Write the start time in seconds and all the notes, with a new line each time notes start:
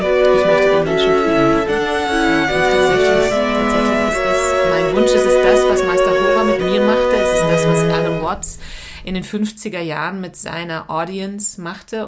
0.00 B3 F#4 B4 D5
0.45 G4
0.83 C#4 F#4 A4 E5
1.23 E4
1.66 D4 F#5
2.07 C#4 E4
2.46 B3 F#4 D5
2.92 A3
3.30 G#3 B3 E5
4.12 A#3 F#4 C#5
4.92 B3 B4 D#5
5.76 A#3 C#5
6.59 B3 B4 D#5
7.39 E3 G#4